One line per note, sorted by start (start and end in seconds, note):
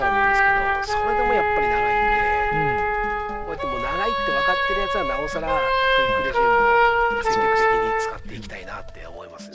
0.00 0.87 G4
0.87 3.58 G#4
3.58 5.40 C#5
5.46 6.33 C5
6.33 7.24 A#4
7.24 8.15 A4